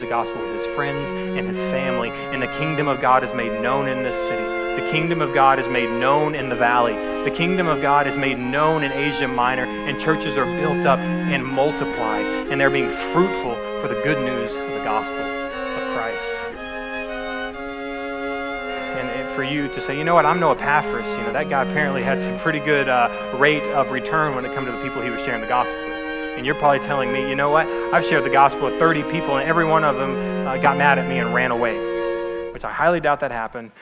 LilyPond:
<<
  \new Staff \with { instrumentName = "violin" } { \time 4/4 \tempo 4 = 59 cis''4. dis''8 f''4 dis''4 | f''4 cis''4~ cis''16 dis''4 f''8.~ | f''16 g''4 gis''2 fis''8.~ | fis''16 f''4 dis''4 f''4 fis''8.~ |
fis''16 gis''8 fis''8 f''2 fis''8.~ | fis''16 f''8. dis''2. | f''4 g''4 gis''4 cis''4 | dis''2 f''4 cis''4 | }
  \new Staff \with { instrumentName = "violin" } { \time 4/4 ais'4. c''8 cis''4 c''4~ | c''4 ais'4~ ais'16 gis'4.~ gis'16~ | gis'16 ais'4 c''2 ais'8.~ | ais'16 gis'8 ais'8 c''4 cis''4.~ cis''16~ |
cis''16 dis''4 cis''2~ cis''8.~ | cis''2 c''2 | cis''2 c''4 ais'4 | gis'8 ais'8 c''2 ais'4 | }
  \new Staff \with { instrumentName = "viola" } { \time 4/4 f'4 fis'4 gis'2 | f'2~ f'16 dis'4 cis'8.~ | cis'4~ cis'16 dis'4 f'8 dis'8 cis'8 dis'16~ | dis'16 f'8 fis'8 gis'2 ais'8.~ |
ais'16 gis'2. fis'8.~ | fis'16 gis'8. ais'4 gis'2~ | gis'4 ais'4 gis'4 f'4 | dis'4 gis'4 a'4 f'4 | }
  \new Staff \with { instrumentName = "cello" } { \time 4/4 ais4 fis4 cis4 gis4 | a4 ais4~ ais16 c'4 cis'8.~ | cis'16 ais4 gis4 f4 ais8 c'16~ | c'16 cis'4 gis4 cis'4 c'8 ais16~ |
ais16 c'4 cis'4 c'4 ais8.~ | ais16 gis8. fis4 gis2 | cis'4 dis'4 gis4 ais4 | c'4 gis8 fis8 f4 ais4 | }
>>